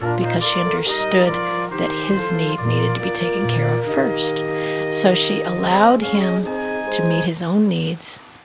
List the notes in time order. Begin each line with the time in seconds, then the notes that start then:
0.00 A#2 D4 F4 A#4
0.21 D#4 C5
0.39 A#3 F4 A#4 D5
0.62 A3
0.84 G3 D#4 D#5
1.26 F3 F4 D5
1.70 D#3 G4 C5
2.14 F3 F4 A4
2.56 A#2 A#4 D5
2.99 A#3 F4
3.42 A#2
3.84 D#3 G4 D#5
5.55 G#3 C4 G#4
6.00 C#4 F5
6.19 D#5
6.43 C4 D#4 G#5
6.84 G#3 C5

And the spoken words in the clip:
because she understood that his need needed to be taken care of first. So she allowed him to meet his own needs